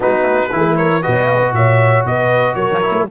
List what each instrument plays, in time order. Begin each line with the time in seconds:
0.00 tuba B3, trombone D#4, horn F#4, trumpet B4
0.51 tuba E3, trombone E4, horn G#4
0.76 horn A#4, trumpet C#5
1.02 tuba B2, trombone F#4, horn B4, trumpet D#5
1.52 tuba A#2, horn C#5, trumpet E5
2.05 tuba B2, horn B4, trumpet D#5
2.54 tuba F#3, horn A#4, trumpet C#5
2.81 trombone E4